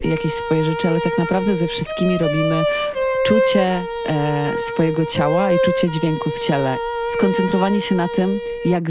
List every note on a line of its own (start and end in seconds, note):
0.02 1.85 A#4
1.86 2.22 D#5
2.22 2.94 D5
2.94 3.67 C5
3.68 5.14 A#4
5.14 5.86 C5
5.86 8.77 A#4